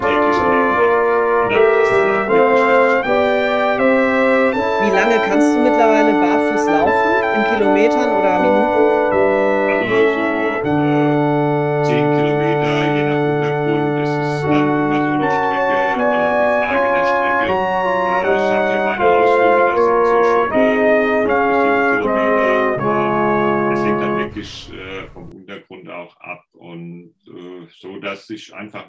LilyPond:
<<
  \new Staff \with { instrumentName = "trumpet" } { \time 4/4 \tempo 4 = 79 d''2 e''4 f''4 | g''4 e''4 a''8 g''8 fis''4~ | fis''8. g''16 a''8 g''8 fis''2 | e''2 fis''2~ |
fis''1 | a''4 gis''2 ais''4 | fis''4 f''4 cis''4 dis''4 | f''4 dis''4 cis''2 | }
  \new Staff \with { instrumentName = "horn" } { \time 4/4 a'4 ais'2 c''4 | d''4 c''4 a'2~ | a'2. b'4~ | b'4 a'2.~ |
a'1 | ais'8 cis''8 d''4 cis''2~ | cis''4 c''4 ais'4 gis'4~ | gis'4. fis'8 f'2 | }
  \new Staff \with { instrumentName = "trombone" } { \time 4/4 f'2 g'4 c'4 | g'2 e'4 d'4~ | d'4 e'4 d'2~ | d'4 cis'4 d'2~ |
d'2. fis'4~ | fis'2 f'4 fis'8 f'8 | dis'4 f'2 dis'4 | cis'4 c'4 gis2 | }
  \new Staff \with { instrumentName = "tuba" } { \time 4/4 d'8 c'8 ais4 a8 g8 a4 | b4 c'4 cis'4 d'4~ | d'4 cis'4 d'8 cis'8 b8 a8 | g4 a4 d2~ |
d2. d'4 | cis'4 b4 cis'4 fis4 | g4 a4 ais4 c'4 | cis'4 gis4 cis2 | }
>>